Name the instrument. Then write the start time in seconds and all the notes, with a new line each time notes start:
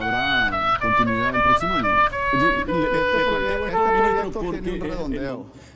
oboe
0.00 F#5
0.51 E5
0.80 D5
1.05 C#5
1.32 D5
1.59 E5
1.82 D5
2.11 C#5
2.67 B4
3.72 A4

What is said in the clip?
habrá continuidad el próximo año. Le, este planteo esto, este ministro, porque, un